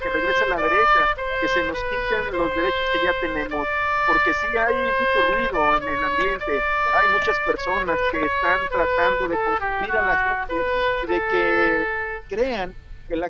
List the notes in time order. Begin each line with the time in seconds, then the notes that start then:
0.00 C5
0.57 D5
1.17 C5
1.73 B4
2.32 C5
3.50 D5
4.66 C5
5.53 D5
5.80 C#5
6.39 D5
7.56 C#5
7.86 B4
8.13 C#5
8.70 B4
9.31 A4
9.60 G4
9.87 F#4
10.49 B4
11.07 A4